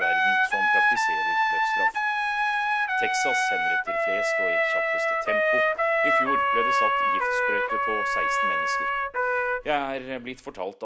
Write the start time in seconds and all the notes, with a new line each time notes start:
0.00 F#5
0.50 G#5
0.95 A5
1.94 G#5
2.88 F#5
3.86 E5
5.26 D#5
5.77 E5
6.25 C#5
7.20 B4
7.68 C#5
9.14 B4